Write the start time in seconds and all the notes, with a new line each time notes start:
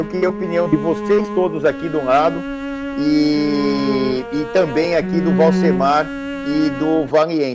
0.00 G#3
1.66 C#4
3.33 G#3
4.16 A#3
5.01 F#3
5.82 C#4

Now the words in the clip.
eu queria a opinião de vocês todos aqui do lado, e, e também aqui do Valsemar e do Valien.